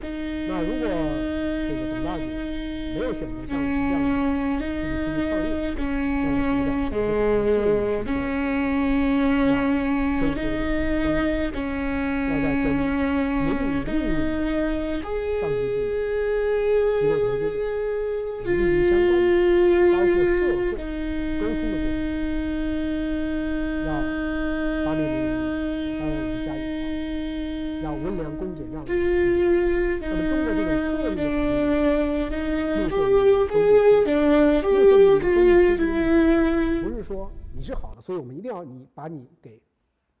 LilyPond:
\new Staff \with { instrumentName = "viola" } { \time 4/4 \tempo 4 = 52 dis'2. cis'4 | dis'4 cis'4 gis4 cis'4~ | cis'4 dis'4 cis'2 | dis'4 gis'2. |
f'2 dis'2~ | dis'1~ | dis'4 f'4 dis'4 d'4 | dis'8 g'8 gis'8 d'8 g'8 f'8 e'4 | }